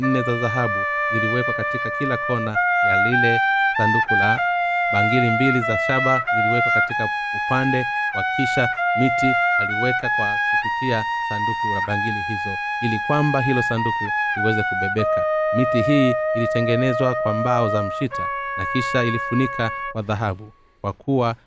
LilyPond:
\new Staff \with { instrumentName = "trumpet" } { \time 4/4 \tempo 4 = 96 d''1 | f''4 g''4 a''8 g''8 f''4~ | f''4 e''4 f''4 gis''4~ | gis''4 fis''4 f''4. fis''8 |
gis''4 ais''2 gis''4~ | gis''2 ais''8 gis''8 fis''4 | dis''1~ | dis''4 cis''2. | }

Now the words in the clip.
nne za dhahabu ziliwekwa katika kila kona ya lile sanduku la bangili mbili za shaba ziliwekwa katika upande wa kisha miti aliweka kwa kupitia sanduku la bangili hizo ili kwamba hilo sanduku liweze kubebeka. Miti hii ilitengenezwa kwa mbao za mshita na kisha ilifunika kwa dhahabu kwa kuwa